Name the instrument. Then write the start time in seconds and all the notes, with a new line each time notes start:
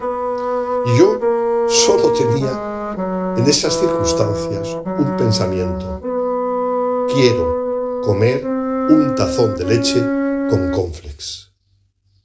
bassoon
0.00 B3
1.20 A#3
2.39 G#3
2.96 F#3
3.62 E3
4.83 F#3
6.01 B3
8.41 C4
9.60 C#4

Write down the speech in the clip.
Y yo solo tenía en esas circunstancias un pensamiento. Quiero comer un tazón de leche con conflex.